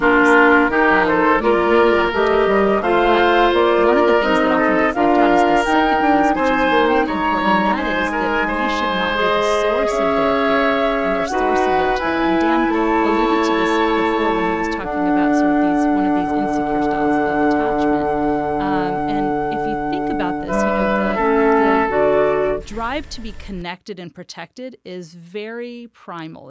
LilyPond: <<
  \new Staff \with { instrumentName = "flute" } { \time 4/4 \tempo 4 = 85 ais'4. c''8 d''4 dis''4 | f''4 d''4 dis''4 f''4 | g''4 gis''8. g''16 ais''4 gis''4~ | gis''4 dis''4 e''2 |
fis''4 gis''4 a''2~ | a''4 fis''2.~ | fis''1~ | fis''4 e''2 d''4 | }
  \new Staff \with { instrumentName = "oboe" } { \time 4/4 f'4 g'8 a'8 ais'2 | c''4. ais'4 a'8 ais'4~ | ais'4 c''4 cis''4 c''8 ais'8 | c''2 cis''2 |
b'2 cis''2~ | cis''4 a'2.~ | a'1~ | a'4 b'4 a'2 | }
  \new Staff \with { instrumentName = "clarinet" } { \time 4/4 d'4 dis'4 f'4 g'4 | f'2 dis'4 f'4 | dis'1~ | dis'4 gis'2. |
fis'4 e'2.~ | e'4 d'2.~ | d'1~ | d'2 cis'4 fis'4 | }
  \new Staff \with { instrumentName = "bassoon" } { \time 4/4 ais4 dis4 ais4 a8 g8 | a4 ais4 c'4 d'4 | dis'8 d'8 c'8 ais8 gis8 g8 gis4~ | gis2 cis'2 |
dis'4 e'4 a2~ | a4 d'2 d4~ | d1~ | d4 g4 a4 d4 | }
>>